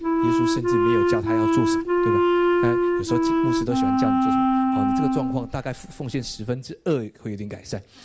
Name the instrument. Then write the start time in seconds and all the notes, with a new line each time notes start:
clarinet
0.00 E4
0.60 F4
1.21 E4
1.85 F4
3.04 E4
3.65 C4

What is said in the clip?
耶稣甚至没有叫他要做什么，对吧？那有时候牧师都喜欢叫你做什么？哦，你这个状况大概奉献十分之二会有点改善。